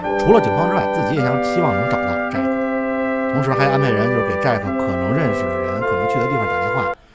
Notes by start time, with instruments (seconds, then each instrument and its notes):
0.00 tuba G3, trombone D4, horn B4, trumpet G5
1.16 tuba B3, trombone G4, horn D5, trumpet F5
2.32 tuba C4, horn C5, trumpet E5
3.49 tuba G3, horn B4, trumpet D5
4.64 tuba C4, horn C5, trumpet E5
5.22 tuba B3
5.79 tuba A3, trombone F4, trumpet F5
6.40 horn B4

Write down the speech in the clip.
除了警方之外，自己也想希望能找到 Jack，同时还安排人就是给 Jack 可能认识的人、可能去的地方打电话，